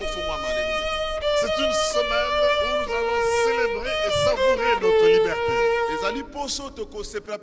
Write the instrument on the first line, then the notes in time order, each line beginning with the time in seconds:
violin
0.00 D#5
1.21 D5
1.46 D#5
1.92 D5
2.86 A#4
3.85 D#5
4.09 D5
4.36 C5
4.57 A#4
4.81 A4
5.29 A#4